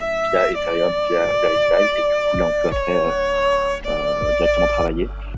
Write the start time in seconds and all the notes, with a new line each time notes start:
0.00 E5
0.55 D5
2.71 C#5
3.84 D5